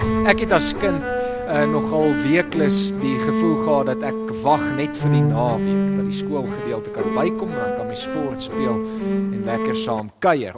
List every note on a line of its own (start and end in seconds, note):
0.00 0.49 A3
0.49 0.74 D4
0.78 1.00 C#4
1.00 1.50 B3
1.51 2.01 A3
2.01 2.51 D4
2.52 2.99 G3
2.99 4.49 A3
4.49 4.99 D4
5.00 5.49 D3
5.49 6.49 G3
6.49 6.99 G#3
7.02 7.50 A3
7.50 8.00 B3
8.00 8.50 C4
8.51 8.99 A3
8.99 9.48 G3
9.48 9.98 A3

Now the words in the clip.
Ek het as kind uh, nogal weekliks die gevoel gehad dat ek wag net vir die naweek, dat die skoolgedeelte kan bykom en dan kan my sport speel en lekker saam kuier.